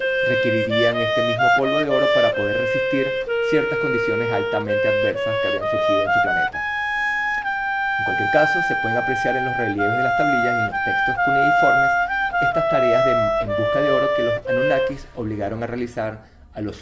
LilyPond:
\new Staff \with { instrumentName = "clarinet" } { \time 4/4 \tempo 4 = 129 c''4. d''8 dis''4 f''8 dis''8 | d''4 c''2 ais'4~ | ais'2 c''4 cis''4 | dis''4 f''8 fis''8 gis''2 |
g''1~ | g''4 f''2 g''4 | f''2 g''8 f''8 e''4~ | e''4 d''2 c''4 | }